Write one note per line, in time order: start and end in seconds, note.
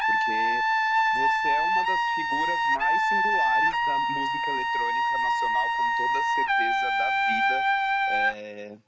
0.00 1.84 A5
1.84 2.77 A#5
2.79 3.71 A5
3.72 6.47 A#5
6.47 8.32 G5